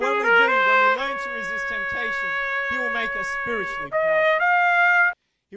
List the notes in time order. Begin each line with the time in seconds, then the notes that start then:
0.00 G#4
0.23 A#4
0.47 C5
0.97 C#5
3.91 D#5
4.39 F5